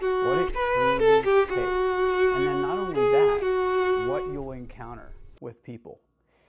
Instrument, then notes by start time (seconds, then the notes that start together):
violin
0.00 F#4
0.54 B4
0.99 A4
1.24 G4
1.49 F#4
2.94 G#4
3.41 F#4